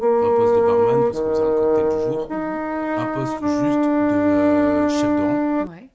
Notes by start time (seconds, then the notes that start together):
0.00 A#3
1.12 D#3
2.29 D#4
3.40 D4